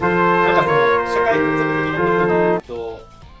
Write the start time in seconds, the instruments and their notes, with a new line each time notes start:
0.00 tuba F3, trombone F4, horn A4, trumpet C5
0.63 tuba A#3, horn A#4, trumpet C#5
0.98 trumpet C5
1.30 tuba D#3, trombone G4
1.96 tuba F3, trombone F4, horn A4
2.28 trombone D#4